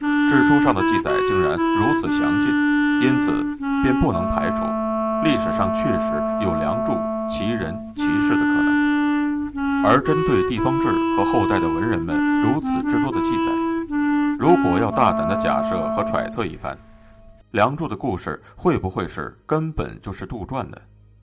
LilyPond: \new Staff \with { instrumentName = "clarinet" } { \time 4/4 \tempo 4 = 117 d'4. e'8 fis'4 e'4 | d'2. cis'4 | a1~ | a2.~ a8 d'8~ |
d'2~ d'8 cis'4 fis'8~ | fis'8 e'2. d'8~ | d'8 c'8 d'8 e'4. d'4 | cis'4 a2. | }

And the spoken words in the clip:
志书上的记载竟然如此详尽，因此便不能排除历史上确实有梁祝其人其事的可能。而针对地方志和后代的文人们如此之多的记载，如果要大胆的假设和揣测一番。梁祝的故事会不会是根本就是杜撰的？